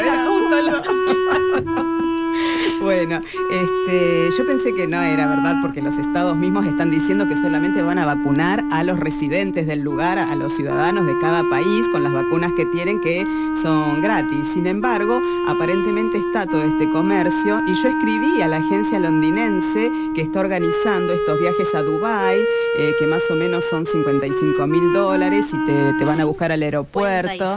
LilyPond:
\new Staff \with { instrumentName = "clarinet" } { \time 4/4 \tempo 4 = 73 e'4 fis'4 e'2 | fis'2 cis'4 d'4~ | d'1 | e'4 f'2. |
dis'2 f'2 | dis'1~ | dis'4 gis'2 ais'4~ | ais'4 gis'8 fis'8 f'8 d'8 dis'4 | }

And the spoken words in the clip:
era justo. Bueno, este, yo pensé que no era verdad porque los estados mismos están diciendo que solamente van a vacunar a los residentes del lugar, a los ciudadanos de cada país con las vacunas que tienen que son gratis. Sin embargo, aparentemente está todo este comercio y yo escribí a la agencia londinense que está organizando estos viajes a Dubái, eh, que más o menos son 55 mil dólares y te, van a buscar al aeropuerto.